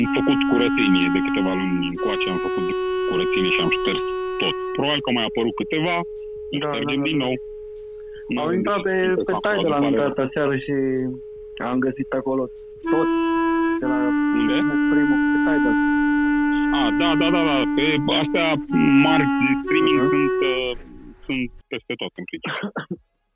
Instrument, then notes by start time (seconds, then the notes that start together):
clarinet
0.00 C#4
1.94 F#4
4.83 G#4
12.83 E4
13.80 D4
18.68 C#4
19.64 F#4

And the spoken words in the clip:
făcut curățenie de câteva luni încoace, am făcut curățenie și am șters tot. Probabil că au mai apărut câteva, Da, ștergem da, da, din da. nou. Au intrat pe, pe Tidal, am intrat aseară și am găsit acolo tot de la Unde? primul, primul pe Tidal. A, da, da, da, da. Pe astea mari de streaming Mhm. sunt, uh, sunt peste tot în principiu.